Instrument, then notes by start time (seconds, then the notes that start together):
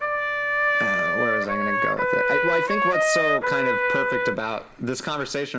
trumpet
0.00 D5
1.47 C#5
1.98 B4
2.67 C#5
2.92 D#5
3.42 B4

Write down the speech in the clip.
uh, where was I going to go with it? I, well, I think what's so kind of perfect about this conversation